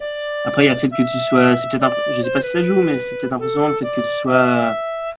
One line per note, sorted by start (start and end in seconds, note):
0.00 0.89 D5
0.91 1.79 E5
1.79 2.23 D5
2.23 2.42 C5
2.42 3.32 B4
3.38 3.82 A4
3.82 4.25 D5
4.25 5.14 E5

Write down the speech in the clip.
après, il y a le fait que tu sois, c'est peut-être, je sais pas si ça joue, mais c'est peut-être impressionnant le fait que tu sois